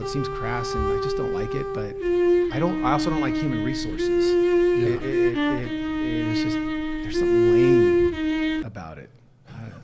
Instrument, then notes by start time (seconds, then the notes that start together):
viola
0.01 G4
2.00 F4
2.49 D#4
3.97 F4
5.00 D#4
5.11 F4
5.34 D4
5.65 D#4
7.13 F4
8.12 D#4